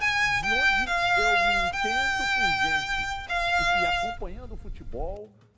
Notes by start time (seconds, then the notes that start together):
0.00 G#5
0.43 G5
0.86 F5
1.72 G5
3.29 F5